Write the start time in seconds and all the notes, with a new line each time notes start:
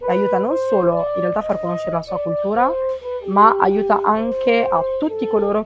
0.01 B4
0.47 C5
0.92 D5
1.36 D#5
2.07 D5
2.54 C5
3.01 B4
3.21 G4
4.16 C5
5.07 A4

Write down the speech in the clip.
aiuta non solo in realtà a far conoscere la sua cultura, ma aiuta anche a tutti coloro